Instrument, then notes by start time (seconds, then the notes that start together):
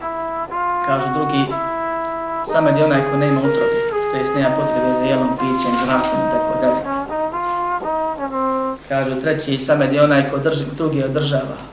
trombone
0.00 E4
0.50 F4
0.98 F#4
1.49 E4
2.49 D#4
2.93 G#4
3.43 A#4
3.91 G#4
4.42 D#4
5.38 F4
5.90 D#4
6.83 C#4
7.09 D#4
7.32 F4
7.83 D#4
8.17 C#4
8.29 C4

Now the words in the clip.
Kažu drugi, samed je onaj koji nema utrobi, to jest nema potrebe za jelom, pićem, zrakom i tako dalje. Kažu treći, samed je onaj koji drži, drugi održava,